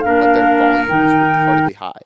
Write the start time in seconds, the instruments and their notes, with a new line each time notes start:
0.00 tuba A#3, clarinet D4, trumpet A#4, flute F5
0.88 tuba D#3, clarinet D#4, flute G5